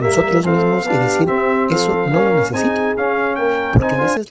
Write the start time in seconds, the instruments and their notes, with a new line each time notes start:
0.00 tuba G3, trombone A#3, horn A#4, trumpet E5
0.42 tuba A3, trombone C4, horn A4, trumpet F5
0.83 tuba B3, trombone D4, horn G4
1.26 trombone C4, tuba C4, trumpet E5
1.70 tuba F3, horn A4, trumpet F5
2.10 tuba A#3, trombone C#4, horn A#4
2.52 tuba C4, trombone D#4, horn G#4, trumpet G#5
2.96 trombone C#4, tuba C#4, trumpet F5
3.35 tuba A#3, horn A#4, trumpet G5
3.78 tuba C4, trombone D#4, horn C5, trumpet G#5
3.98 tuba D4, trombone F4